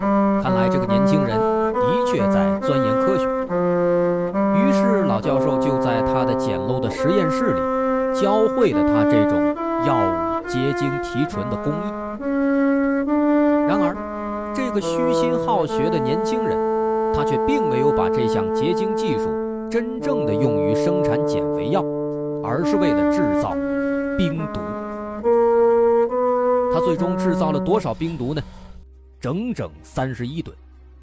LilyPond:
\new Staff \with { instrumentName = "bassoon" } { \time 4/4 \tempo 4 = 69 g8 fis8 g8 a8 b8 g8 c'4 | f4 g4 c2 | c'2 d'4 e'4 | f'4 gis4 cis'4 d'4 |
gis4 e4 a2~ | a2. d4~ | d2 d'4 cis'4 | gis4 ais4 b4 fis4 | }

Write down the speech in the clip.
看来这个年轻人的确在钻研科学。于是老教授就在他的简陋的实验室里，教会了他这种药物结晶提纯的工艺。然而，这个虚心好学的年轻人，他却并没有把这项结晶技术真正的用于生产减肥药，而是为了制造冰毒。他最终制造了多少冰毒呢？整整三十一吨。